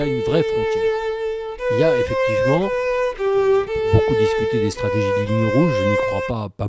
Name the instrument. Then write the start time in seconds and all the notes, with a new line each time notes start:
violin
0.00 A4
1.58 B4
2.07 C5
2.62 B4
3.18 G4
3.67 A4
4.75 B4
5.26 C5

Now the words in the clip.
a une vraie frontière. Il y a effectivement, euh, on peut beaucoup discuter des stratégies de ligne rouge, je n'y crois pas, pas